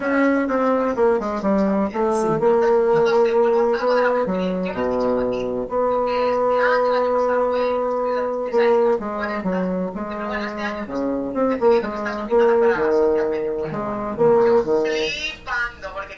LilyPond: \new Staff \with { instrumentName = "bassoon" } { \time 4/4 \tempo 4 = 127 cis'4 c'4 ais8 gis8 g4 | a4 ais2. | b4 fis4 b,2 | b1~ |
b2 ais4 gis4 | fis4 gis2 cis4 | c'8 ais8 gis4 ais4 dis4~ | dis4 gis4 ais4 dis4 | }